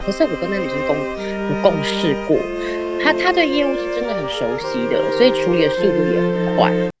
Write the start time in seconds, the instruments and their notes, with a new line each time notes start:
0.00 cello C4, viola G4, violin C5 D#5
1.16 cello G3, violin A#4
2.31 cello A3, viola F4, violin C5
3.47 cello A#3, violin D5
4.02 viola G4, violin A#4
4.31 viola G#4
4.60 cello D#3, viola G4, violin C5
5.77 cello F3, viola F4, violin A4
6.33 viola D#4